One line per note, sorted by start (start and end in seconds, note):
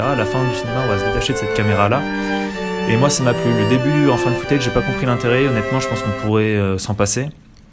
0.00 0.32 D4
0.00 0.65 F#4
0.00 1.26 D5
0.00 0.64 A5
0.32 0.63 C#4
0.63 1.26 B3
0.63 1.29 G4
0.63 1.26 G5
1.26 1.92 A3
1.26 1.90 A4
1.26 1.90 C5
1.26 1.89 F#5
1.90 2.52 G3
1.90 2.53 D4
1.90 2.53 A#4
1.90 2.49 G5
2.49 3.14 F#3
2.49 3.16 A4
2.49 5.03 D5
2.49 3.12 A5
3.14 3.77 E3
3.14 3.80 G4
3.14 3.78 A#5
3.78 4.10 D4
3.78 4.43 F4
3.78 4.41 A5
4.11 4.42 C4
4.41 4.74 B3
4.41 6.30 G4
4.41 5.05 G5
4.74 5.06 G3
5.03 6.30 C4
5.03 6.29 C5
5.03 6.30 E5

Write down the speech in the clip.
À la fin du cinéma, on va se détacher de cette caméra-là. Et moi, ça m'a plu. Le début en fin de footage, j'ai pas compris l'intérêt. Honnêtement, je pense qu'on pourrait s'en passer.